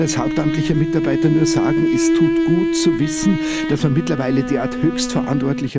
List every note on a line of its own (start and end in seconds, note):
0.00 0.73 D#4
0.73 3.00 E4
3.00 3.76 D#4
3.79 5.69 B3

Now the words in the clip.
als hauptamtlicher Mitarbeiter nur sagen, es tut gut zu wissen, dass man mittlerweile derart höchstverantwortlich